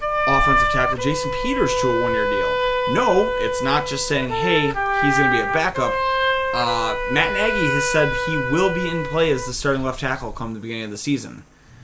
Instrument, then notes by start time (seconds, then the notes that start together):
oboe
0.00 D5
0.97 B4
4.29 A4
4.74 G4
5.74 C5
6.66 B4